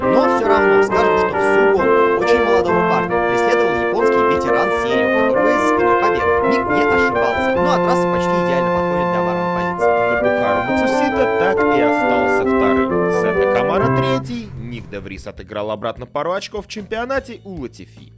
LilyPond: <<
  \new Staff \with { instrumentName = "trumpet" } { \time 4/4 \tempo 4 = 135 g'8 a'8 ais'4 c''4 ais'4 | c''4 d''4 c''4 d''4~ | d''4 c''4 d''4 dis''4 | d''4 c''4 d''8 e''8 f''4 |
g''4 a''2.~ | a''2 f''4 g''4~ | g''2 f''2 | e''4 d''2 c''4 | }
  \new Staff \with { instrumentName = "horn" } { \time 4/4 dis'8 f'8 g'4 a'4 g'4 | f'1~ | f'2. c''4~ | c''8 ais'4 a'8 ais'4 a'4 |
d''8 c''2.~ c''8~ | c''2 d''2 | c''4 a'2 g'4~ | g'4 a'4 g'2 | }
  \new Staff \with { instrumentName = "trombone" } { \time 4/4 c'4 d'4 dis'4 d'4 | c'4 ais4 a4 ais4~ | ais4 c'4. ais4 a8 | f'1~ |
f'8 e'8 f'2.~ | f'2. g'8 f'8 | dis'8 d'8 e'4 f'8 d'4. | c'4. b16 a16 b4 e'4 | }
  \new Staff \with { instrumentName = "tuba" } { \time 4/4 c'4 g4 fis4 g4 | a4 ais4 f4 ais4~ | ais4 a4 ais4 c'4 | d'8 dis'8 f'4 ais8 c'8 d'8 c'8 |
ais8 c'8 f2.~ | f2 ais4 b4 | c'4 cis'4 d'4 b4 | c'4 f4 g4 c4 | }
>>